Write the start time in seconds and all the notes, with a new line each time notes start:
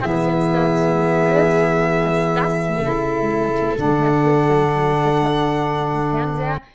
0.00 E3 B3 G#4 E5
2.78 C#3 E4 A4
3.75 D3 D4 F#5